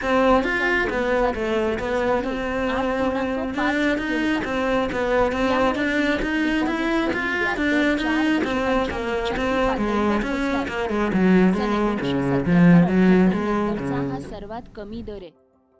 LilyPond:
\new Staff \with { instrumentName = "cello" } { \time 4/4 \tempo 4 = 135 c'4 f'4 b4 a4 | b4 c'2. | d'4 dis'4 c'4 b4 | c'4 d'4 dis'4 e'4 |
f'4 d'4 dis'4 c'4 | ais4 c'4 gis4 cis'4 | ais8 gis8 fis4 gis4 cis4 | f4 fis4 gis4 cis4 | }